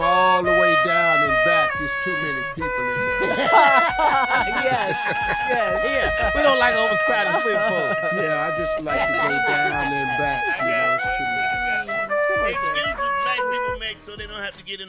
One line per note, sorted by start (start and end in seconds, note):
0.00 0.43 C#5
0.44 0.87 D#5
0.87 1.29 E5
1.29 1.69 D#5
1.69 2.55 C#5
2.60 3.45 B4
3.45 3.88 E5
3.88 4.74 F#5
4.76 5.59 G#5
5.59 8.83 D#5
8.87 9.29 E5
9.29 9.71 F#5
9.71 10.57 G#5
10.58 10.98 E5
10.98 11.84 F#5
11.87 12.09 E5
12.09 12.52 D5
12.53 12.74 C#5
12.74 12.83 D5
12.83 12.94 E5
12.97 13.36 C#5
13.36 13.80 B4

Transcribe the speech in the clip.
all the way down and back. It's too many people in there. yes, yes. Yeah, we don't like overcrowded swimming pool. yeah, I just like to go down and back. You know, it's too many. I got one. Excuses black people make so they don't have to get in